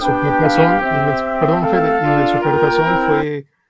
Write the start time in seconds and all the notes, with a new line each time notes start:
0.00 B3 D4 G4 G5
0.41 F5
0.79 C4 E5
1.60 A3 A4 F5
2.01 D4 F4
2.41 A#3 A#4 G5
2.84 C4 E4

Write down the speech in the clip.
Supertazón, en el, perdón Fede, y en el Supertazón fue